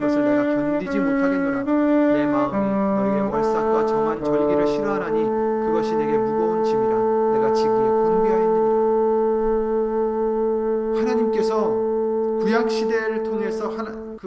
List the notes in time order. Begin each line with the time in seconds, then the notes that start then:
0.00 D4
0.84 C#4
1.65 D4
2.51 G3
3.30 A3
4.19 D3
5.03 A3